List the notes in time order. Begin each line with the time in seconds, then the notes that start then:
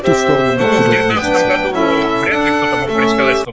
0.00 C4 G4 C5 E5
0.56 A3 A4 F#5
1.15 B3 D4 B4 G5
1.71 C#4 E4 A4 E5
2.29 D4 F#5
2.88 A3 C#4 E5
3.17 G4